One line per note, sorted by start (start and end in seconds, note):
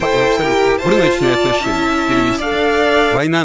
0.00 0.79 E4
0.00 0.41 A4
0.00 0.38 C5
0.00 0.78 G5
0.40 0.81 G4
0.40 0.78 A#4
0.78 1.59 F4
0.78 1.61 F4
0.78 1.18 C5
0.78 2.38 A5
1.22 1.61 D5
1.59 2.39 C#4
1.59 2.42 E4
1.59 2.38 E5
2.38 3.18 D4
2.38 3.18 A4
2.38 3.18 D5
2.38 3.18 F5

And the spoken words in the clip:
По- абсолютно. в рыночные отношения перевести. Война